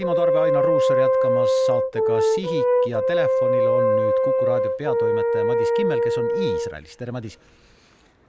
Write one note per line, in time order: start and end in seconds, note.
0.00 1.94 C5
1.94 2.42 A4
2.42 2.91 B4
2.92 4.83 C5
4.83 6.77 A#4